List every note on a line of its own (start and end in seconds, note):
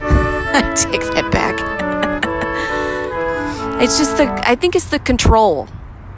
0.00 0.44 D4
0.00 0.45 F#4
0.00 0.89 A4
0.00 0.44 D5
0.44 0.88 C#4
0.44 1.78 E4
0.44 0.88 E5
0.88 1.34 G#3
0.88 1.32 B4
0.88 1.31 B4
1.31 1.56 A3
1.31 1.97 A4
1.31 1.75 C#5
1.58 1.77 G#3
1.75 2.19 F#3
1.75 2.22 D4
1.75 2.19 D5
1.99 2.21 G#4
2.19 2.64 E3
2.19 2.66 E4
2.19 3.08 A4
2.19 2.67 C#5
2.67 3.11 D3
2.67 3.12 F#4
2.67 3.53 B4
3.08 3.55 E3
3.08 3.34 E4
3.08 3.53 G#4
3.34 3.55 D4
3.53 4.00 A2
3.53 4.21 C#4
3.53 4.44 E4
3.53 4.42 A4
4.01 4.21 A3
4.21 4.43 G3
4.21 4.44 B3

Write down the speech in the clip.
I take that back. it's just the, I think it's the control.